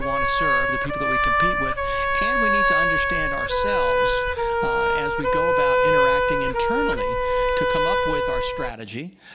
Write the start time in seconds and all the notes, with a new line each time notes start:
0.00 C#5
0.88 D5
1.75 C#5
3.49 B4
4.36 A#4
5.23 B4
6.53 A#4
6.96 B4